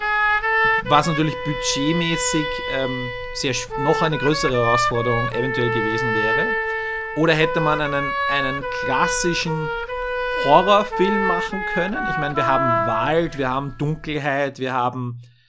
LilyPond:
\new Staff \with { instrumentName = "oboe" } { \time 4/4 \tempo 4 = 146 gis'4 a'4 b'8 cis''8 b'4~ | b'1~ | b'4 a'4 b'8 cis''8 d''4 | cis''4 a'2.~ |
a'2 b'4 cis''4~ | cis''4 b'2 ais'4 | b'2~ b'8 a'4. | gis'4 fis'4 e'2 | }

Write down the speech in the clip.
Was natürlich budgetmäßig ähm, sehr, noch eine größere Herausforderung eventuell gewesen wäre. Oder hätte man einen, einen klassischen Horrorfilm machen können? Ich meine, wir haben Wald, wir haben Dunkelheit, wir haben,